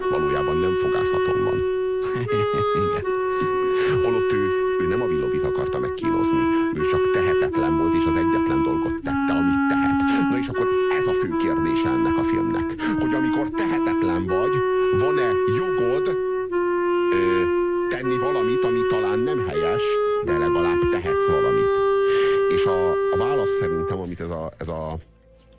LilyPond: \new Staff \with { instrumentName = "clarinet" } { \time 4/4 \tempo 4 = 80 fis'2. gis'4 | fis'1 | e'4 fis'4 e'2 | cis'2 fis'4 e'4~ |
e'4 dis'4 e'4 fis'4~ | fis'2 f'2 | fis'2 gis'4 f'4 | g'1 | }